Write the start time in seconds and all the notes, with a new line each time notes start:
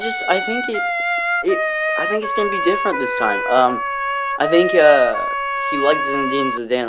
0.00 F#5
0.73 F5
1.48 D#5
2.22 C#5
2.91 B4
3.67 C#5
4.41 D#5
5.13 C#5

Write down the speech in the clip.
just I think it it I think it's going to be different this time. Um, I think uh, he liked Zinedine Zidane